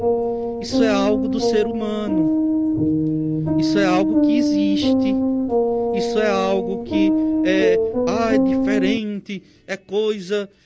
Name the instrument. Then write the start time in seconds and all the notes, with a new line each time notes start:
tuba
0.00 A#3
0.71 C4
1.39 A#3
2.07 D#4
2.76 D#3
3.46 D#4
4.12 D4
4.82 C4
5.48 A#3
6.90 D#4
7.59 A3
7.93 B3
8.28 C4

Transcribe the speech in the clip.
Isso é algo do ser humano. Isso é algo que existe. Isso é algo que é, ah, é diferente, é coisa